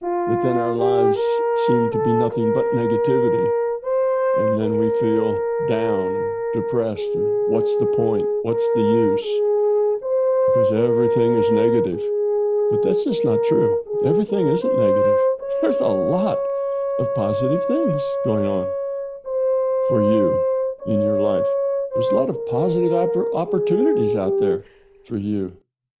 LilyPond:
\new Staff \with { instrumentName = "horn" } { \time 4/4 \tempo 4 = 78 f'4 g'8 ais'4 a'8 ais'4~ | ais'4 c''4 ais'2~ | ais'4 gis'2 ais'4 | gis'4 c''4 ais'4. gis'8~ |
gis'4 ais'4 gis'8 ais'8 c''4 | cis''1~ | cis''4 c''2 cis''4~ | cis''8 c''8 ais'4. gis'4 g'8 | }